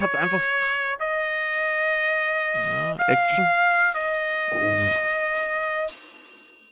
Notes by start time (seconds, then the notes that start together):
0.00 C#5
0.99 D#5
2.98 F5
3.93 D#5